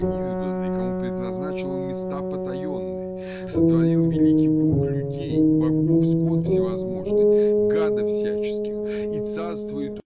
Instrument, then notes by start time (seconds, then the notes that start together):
tuba
0.00 F#3
3.54 E3
4.11 D#3
4.71 C#3
5.28 D#3
5.86 E3
6.47 F#3
7.05 G#3